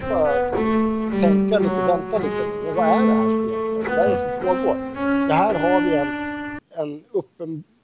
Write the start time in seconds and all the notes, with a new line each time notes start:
0.00 C4
0.25 B3
0.56 A3
1.10 G3
1.65 F#3
2.21 G#3
2.75 A3
3.87 B3
4.42 C4
4.94 C#4
5.52 D4